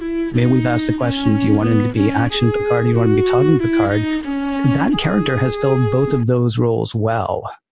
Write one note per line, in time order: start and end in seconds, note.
0.00 0.33 E4
0.35 1.00 D#4
1.00 1.60 C#4
1.60 1.93 B3
1.96 2.29 C#4
2.29 2.94 G#4
2.94 3.59 F#4
3.60 3.89 E4
3.89 4.22 D#4
4.24 4.89 C#4
4.92 6.23 G#4